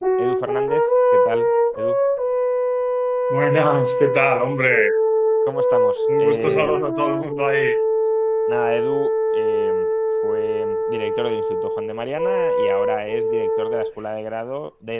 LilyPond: \new Staff \with { instrumentName = "horn" } { \time 4/4 \tempo 4 = 138 fis'4 gis'8 ais'8 b'4 ais'4 | cis''4 b'2.~ | b'2~ b'8. a'4~ a'16~ | a'8. b'4 a'4 g'8 fis'8 e'16~ |
e'8. a'2.~ a'16~ | a'1~ | a'1 | b'2 a'2 | }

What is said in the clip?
Edu Fernández. ¿Qué tal, Edu? Buenas, ¿qué tal, hombre? ¿Cómo estamos? Un gusto saludar a todo el mundo ahí. Nada, Edu em, fue director del Instituto Juan de Mariana y ahora es director de la escuela de grado, de